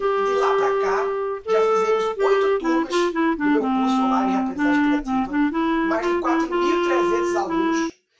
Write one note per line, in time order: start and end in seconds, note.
0.00 1.42 G4
1.45 2.16 A4
2.16 2.61 G4
2.61 2.85 E4
2.89 3.12 F4
3.12 3.36 E4
3.36 3.59 D4
3.59 4.54 C4
4.54 5.02 D4
5.03 5.27 C4
5.29 5.51 D4
5.51 5.99 E4
6.00 6.22 F4
6.22 6.46 E4
6.48 7.44 F4
7.46 7.90 E4